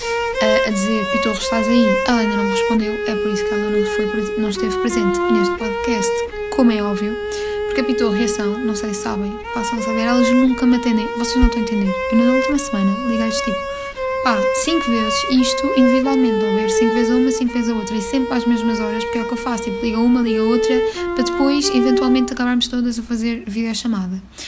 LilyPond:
\new Staff \with { instrumentName = "violin" } { \time 4/4 \tempo 4 = 86 ais'8 c''8 cis''4 c''4 ais'4 | gis'2~ gis'8 fis'8 f'4 | ais'4 gis'2.~ | gis'4. ais'8 c''4 ais'4~ |
ais'4 c''4 cis''2 | c''4 cis''4 c''4 a'4~ | a'4 ais'2.~ | ais'4 a'4 f'4 g'4 | }